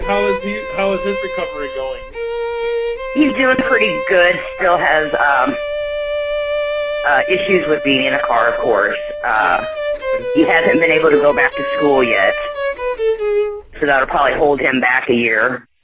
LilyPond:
\new Staff \with { instrumentName = "violin" } { \time 4/4 \tempo 4 = 141 b'4 c''2.~ | c''4 ais'2 c''4~ | c''2. d''4~ | d''1~ |
d''1~ | d''2 dis''4 d''8 c''8 | b'2 a'8 b'8 cis''4 | d''4. cis''8 b'8 a'8 gis'4 | }